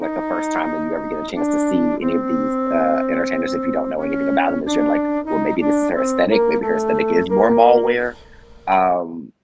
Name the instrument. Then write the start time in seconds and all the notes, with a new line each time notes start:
bassoon
0.00 D#4
1.35 D4
2.00 C4
3.96 C#4
4.65 D4
5.24 D#4
5.60 D4
5.94 C4
6.30 A#3
6.60 A3
7.28 A#3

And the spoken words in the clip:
like the first time that you ever get a chance to see any of these uh, entertainers. If you don't know anything about them, is you're like, well, maybe this is her aesthetic. Maybe her aesthetic is more mall wear. Um,